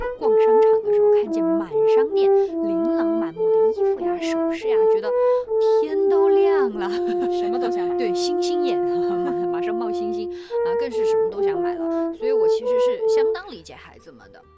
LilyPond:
\new Staff \with { instrumentName = "horn" } { \time 4/4 \tempo 4 = 143 b'8 a'4. gis'4 e'4 | a'4 g'4 e'2 | a'4 g'8 f'8 e'4 a'4 | b'4 a'4 g'2 |
f'1~ | f'1~ | f'4 ais'4 a'4 g'8 f'8 | e'4 a'4 b'4 a'4 | }